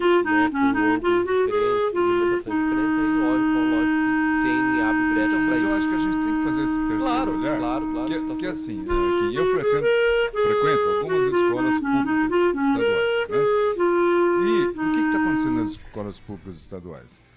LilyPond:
\new Staff \with { instrumentName = "clarinet" } { \time 4/4 \tempo 4 = 122 f'8 dis'8 cis'8 dis'8 f'8 fis'8 gis'4 | f'4 dis'2.~ | dis'1~ | dis'1~ |
dis'2 f'4 fis'8 gis'8 | ais'4 gis'4. fis'8 f'8 dis'8 | cis'8 dis'8 f'8 cis'8 ais'4 gis'4 | f'2 dis'2 | }